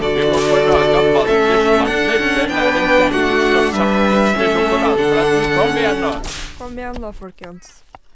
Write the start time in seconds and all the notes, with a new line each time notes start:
0.00 D3 F#4 A4 D5
1.27 A3 C#4 E5
1.85 D4 F#5
2.19 C#4
2.49 B3 B4 G5
3.11 A3 F#4 F#5
3.72 G3 B4 E5
4.33 A3 C#4 A4
4.94 D3 D4 F#5
5.58 C#4